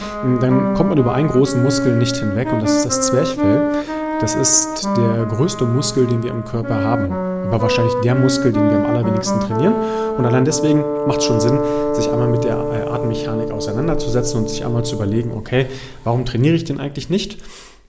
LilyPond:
\new Staff \with { instrumentName = "bassoon" } { \time 4/4 \tempo 4 = 125 gis4 g4 gis4 cis'4~ | cis'4 dis'8 d'8 c'4 d'4 | dis'2 g8. gis4~ gis16~ | gis4.~ gis16 cis'4 fis4 b16~ |
b8. cis'4 d'4 fis8 g8 a16~ | a4.~ a16 d2~ d16~ | d1~ | d1 | }